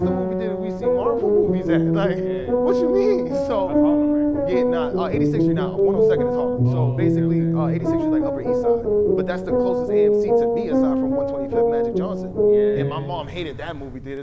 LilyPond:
\new Staff \with { instrumentName = "tuba" } { \time 4/4 \tempo 4 = 146 fis2 b8 ais8 gis8 fis8 | e4 fis4 b2 | cis'4 d'4. cis'8 b4 | fis8 d8 e8 fis8 g8 a8 b4 |
b,4 e2 e'8 dis'8 | cis'8 b8 ais8 gis8 fis4 b4 | gis4 ais4 c'4 cis'4 | ais4 fis4 gis4 cis4 | }